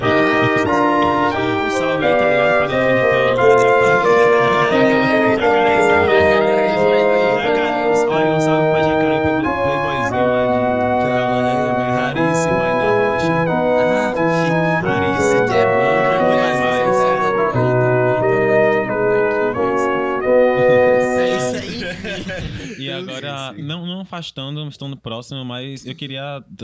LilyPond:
<<
  \new Staff \with { instrumentName = "trumpet" } { \time 4/4 \tempo 4 = 89 dis''4 ais''4 g''4 f''4 | dis''4 f''4 d''4 dis''4 | f''4 dis''8 f''2~ f''8 | g''2 gis''4 fis''4~ |
fis''2 gis''2 | fis''4 gis''4 fis''4 e''4 | dis''4 cis''4 b'4 dis''4 | b'4 cis''4 dis''2 | }
  \new Staff \with { instrumentName = "horn" } { \time 4/4 ais'2~ ais'8 c''8 d''4 | c''2 ais'4. a'8 | ais'2 c''4 ais'4~ | ais'2 cis''4 dis''4~ |
dis''2 b'2~ | b'2 ais'8 b'8 cis''4~ | cis''8 b'4 ais'8 fis'4 ais'4 | gis'4 fis'2. | }
  \new Staff \with { instrumentName = "trombone" } { \time 4/4 g'4 f'4 g'2~ | g'4 f'2 dis'4 | d'4 dis'2 d'4 | dis'2 f'4 fis'4~ |
fis'2 e'2 | dis'4 e'8 dis'8 cis'4 fis'4~ | fis'4.~ fis'16 e'16 dis'2~ | dis'4 cis'4 b2 | }
  \new Staff \with { instrumentName = "tuba" } { \time 4/4 dis'4 d'4 dis'4 b4 | c'8 ais8 a4 ais4 c'4 | ais8 gis8 g4 gis4 ais4 | dis4 dis'4 cis'4 b4~ |
b2 e8 fis8 gis8 e8 | b4 e4 fis8 gis8 ais4 | b4 fis4 b,4 g4 | gis4 ais4 b2 | }
>>